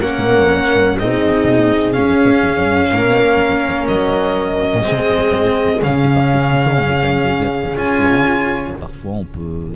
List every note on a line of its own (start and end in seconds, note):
0.00 0.97 A#3
0.00 0.98 C#4
0.00 0.97 A#4
0.00 0.98 F#5
0.98 1.94 C4
0.98 1.93 D#4
0.98 2.90 G#4
0.98 1.92 D#5
1.92 4.83 C#4
1.92 2.91 C#4
1.92 3.86 F5
2.90 3.88 A#3
2.90 4.83 A#4
3.87 4.85 F#3
3.87 5.81 D#5
4.83 5.81 G#3
4.83 5.80 C4
4.83 8.71 G#4
5.81 7.75 C#3
5.81 7.76 C#4
5.81 7.76 F5
7.76 8.73 C#4
7.76 8.72 F4
7.76 8.75 G#5